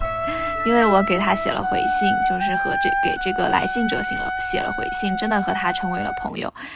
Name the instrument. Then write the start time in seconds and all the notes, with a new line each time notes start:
flute
0.00 E5
1.60 F#5
2.38 G5
3.15 F#5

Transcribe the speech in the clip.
因为我给他写了回信，就是和这给这个来信者写了写了回信，真的和他成为了朋友。